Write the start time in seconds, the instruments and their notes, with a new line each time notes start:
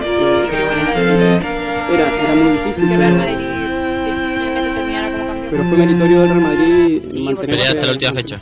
0.00 cello A#3, viola F4, violin A#4 D5
0.48 cello D#3, viola D#4, violin G5
0.70 viola D4
0.94 cello F3, viola C4, violin A4 F5
1.18 violin D#5
1.39 cello A#3, viola D4, violin A#4 F5
2.75 cello F3, viola F4, violin C5 A5
3.24 cello C4, viola E4, violin G5
5.53 cello F3, viola F4, violin A5
6.44 cello F4
6.70 cello E4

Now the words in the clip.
eh, Sí, pero igual era difícil. Yo creo era- que- era muy difícil, Que Real pero- Madrid te- finalmente terminara como campeón. pero fue meritorio del Real Madrid Sí, mantenerse- hasta la última fecha.